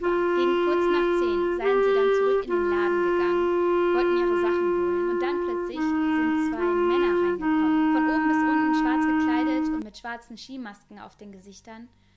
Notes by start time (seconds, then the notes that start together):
0.00 F4
1.61 G4
2.47 F4
5.73 D#4
6.56 F4
7.38 D#4